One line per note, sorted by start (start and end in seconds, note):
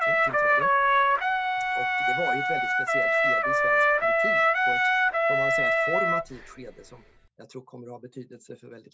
0.00 0.28 E5
0.32 0.60 D5
0.60 1.17 C#5
1.20 2.86 F#5
2.86 3.43 E5
3.43 3.99 D5
4.00 4.54 E5
4.54 5.11 F#5
5.13 6.26 E5